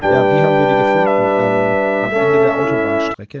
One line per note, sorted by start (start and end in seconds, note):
0.00 2.10 G3
0.00 2.11 D4
0.00 2.11 B4
0.00 1.06 G5
1.06 3.14 E5
2.10 3.14 A3
2.10 3.14 C#4
2.10 2.63 A4
2.63 3.14 E4